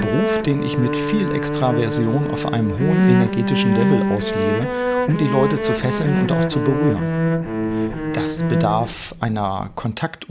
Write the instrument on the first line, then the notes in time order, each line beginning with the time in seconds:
cello
0.00 A3
0.44 D3
2.79 F#3
3.26 G3
4.20 A3
4.63 B3
5.11 G#3
5.56 A3
5.81 G#3
6.06 F#3
6.28 E3
6.50 D3
6.97 E3
7.44 A2
7.92 D#3
8.36 E3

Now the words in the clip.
Beruf, den ich mit viel Extraversion auf einem hohen energetischen Level auslebe, um die Leute zu fesseln und auch zu berühren. Das bedarf einer Kontakt-